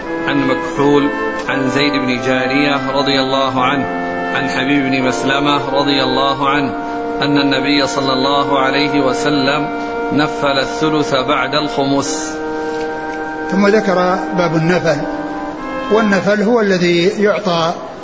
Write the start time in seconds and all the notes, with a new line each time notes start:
0.00 E3 E4 G#4 B4
0.74 A3 A4 C5
1.43 B3 D4 G4 D5
2.12 C4 E5
2.86 C3
3.54 F3 A4 F5
4.97 D3 F4 A#4
5.66 D#3 D#4 G5
6.38 A#3 D4 F5
11.99 D#3 D#4 G5
14.13 D#4
14.85 D4
15.56 C4 C5 G#5